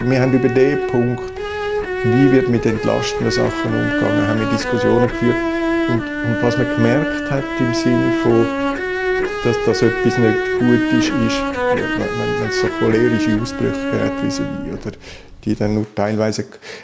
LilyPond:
\new Staff \with { instrumentName = "cello" } { \time 4/4 \tempo 4 = 130 fis'2. gis'4 | fis'4. gis'16 a'16 gis'4 fis'8 e'8 | d'4. cis'8 b4 e'4~ | e'4 d'2. |
e'2 cis'4 fis'4 | gis'4 fis'2 dis'4 | cis'4 b8 dis'8 gis'4 fis'8 e'8 | dis'4 cis'2. | }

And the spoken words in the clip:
Und wir haben über den Punkt, wie wird mit entlastenden Sachen umgegangen, haben wir Diskussionen geführt. Und, und was man gemerkt hat im Sinn von, dass das etwas nicht gut ist, ist, wenn, wenn es so cholerische Ausbrüche gibt, wie, wie oder die dann nur teilweise,